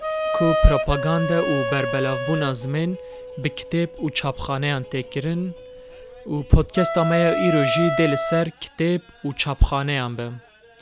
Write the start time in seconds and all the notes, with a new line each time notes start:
0.00 D#5
0.87 C#5
2.53 B4
6.75 E5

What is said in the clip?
کو پروپاگاندا او بربلاف بو نازمن به کتاب او چاپخانه ان تکرن او پادکست ما ایرو جی دل سر کتاب او چاپخانه ام